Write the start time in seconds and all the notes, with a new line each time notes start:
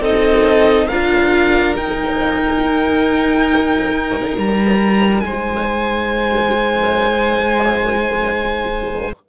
0.00 C4 D#4 A4 D#5
0.87 D4 F4 A#4 F5
1.74 D#4 G5
4.37 G3 A#5
5.20 G#3 C5 G#5